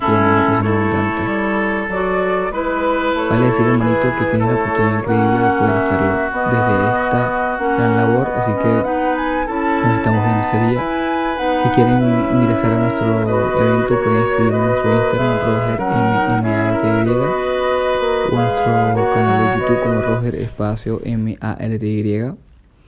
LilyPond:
<<
  \new Staff \with { instrumentName = "flute" } { \time 4/4 \tempo 4 = 95 a'4 cis''2 d''4 | b'4 cis''4 b'4 cis''4 | fis''4 e''4 dis''2 | fis''4 dis''4 fis''8 gis''8 a''4~ |
a''4 gis''4 fis''4 e''4~ | e''4 dis''4 cis''4 dis''4 | e''4 fis''4 e''4 dis''4~ | dis''4 f''4 fis''4 dis''4 | }
  \new Staff \with { instrumentName = "oboe" } { \time 4/4 e'4 a'2. | b'4. a'8 gis'4 a'4 | fis'1~ | fis'2 b'4 a'4 |
b'1 | ais'4 b'4 cis''4 b'4~ | b'4 ais'4 gis'8 ais'8 b'4~ | b'2 cis''4. b'8 | }
  \new Staff \with { instrumentName = "clarinet" } { \time 4/4 cis'4 e'2 fis'4 | e'1 | cis'2 b2 | cis'4 b8 cis'8 dis'4 e'4 |
b4 e'4 dis'4 e'4~ | e'4 fis'2. | gis'4 cis'8 dis'8 e'4 fis'4~ | fis'4 gis'4 fis'2 | }
  \new Staff \with { instrumentName = "bassoon" } { \time 4/4 a,4 a4 g4 fis4 | gis4 a4 e4 a4 | ais2 b2 | ais4 b2 cis'4 |
dis'4 e'4 b4 cis'4~ | cis'4 b4 ais4 b8 ais8 | gis4 fis4 cis'4 b4~ | b8 ais8 gis4 ais8 fis8 b4 | }
>>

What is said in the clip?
plena, una persona abundante. Vale decir, hermanito, que tienes la oportunidad increíble de poder hacerlo desde esta gran labor, así que nos estamos viendo ese día. Si quieren ingresar a nuestro evento, pueden escribirme a nuestro Instagram, RogerMMARTY, o a nuestro canal de YouTube como Roger Espacio M-A-R-T-Y.